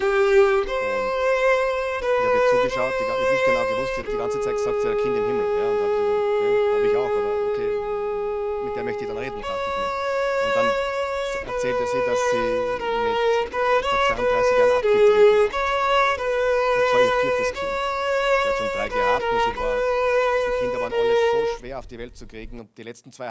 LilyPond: \new Staff \with { instrumentName = "violin" } { \time 4/4 \tempo 4 = 89 g'4 c''2 b'4 | c''2 gis'2~ | gis'1~ | gis'2 cis''2~ |
cis''4 b'2 ais'4 | b'8 cis''8 b'4 gis'4 cis''4 | b'2 cis''2 | b'8 ais'8 b'2 ais'4 | }